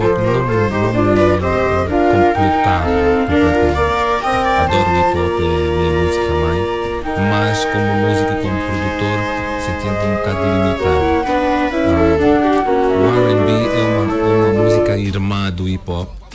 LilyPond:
<<
  \new Staff \with { instrumentName = "flute" } { \time 4/4 \tempo 4 = 128 c''2 d''4 dis''4 | f''4 g''4 f''2~ | f''4 g''4 a''4 ais''4~ | ais''2. g''4~ |
g''2 gis''2~ | gis''4 dis''4 e''4 fis''4~ | fis''4 e''4 fis''4. e''8 | d''2 cis''4 d''4 | }
  \new Staff \with { instrumentName = "viola" } { \time 4/4 a'8 ais'8 c''4. b'8 c''4 | ais'2 a'4 ais'4 | d''4 dis''8 d''8 c''4 d''4~ | d''2. ais'4~ |
ais'2 c''2~ | c''2 cis''2 | b'4. a'4 g'8 fis'4~ | fis'4 b'4 a'2 | }
  \new Staff \with { instrumentName = "viola" } { \time 4/4 f'8 g'8 a'8 g'8 f'4 g'4 | f'4 dis'4 c'4 d'8 f'8 | ais'2 f'2~ | f'2. dis'4~ |
dis'1~ | dis'4 gis'2 fis'8 e'8 | d'4 e'4 d'4 cis'4 | d'4 e'2 f'4 | }
  \new Staff \with { instrumentName = "bassoon" } { \time 4/4 f4 f'8 dis'8 d'4 c'4 | d'4 dis'2 d'4 | ais4 c'4 f4 ais4~ | ais2. dis'4~ |
dis'4 dis4 gis2~ | gis2 cis'4 ais4 | b4 cis'4 d'4 ais4 | b8 a8 gis4 a4 d4 | }
>>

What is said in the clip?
hop não me, não me uh, completava completamente adoro hip hop, é minha música mãe, mas como músico e como produtor sentia-me um bocado limitado. Um, o RB é uma, é uma música irmã do hip hop,